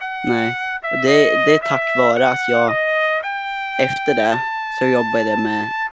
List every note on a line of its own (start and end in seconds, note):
0.00 0.80 F#5
0.82 1.07 E5
1.07 1.60 D#5
1.61 2.15 E5
2.15 2.68 F#5
2.68 3.21 D#5
3.22 4.29 G5
4.30 5.91 A5